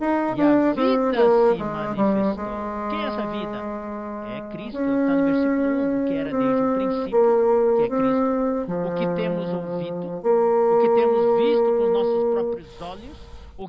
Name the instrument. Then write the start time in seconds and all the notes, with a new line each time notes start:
bassoon
0.00 D#4
0.37 D4
0.75 C4
1.15 A#3
1.59 G#3
1.96 G3
2.36 G#3
4.72 C#4
6.30 C4
7.11 A#3
7.88 C4
8.67 F3
10.22 A#3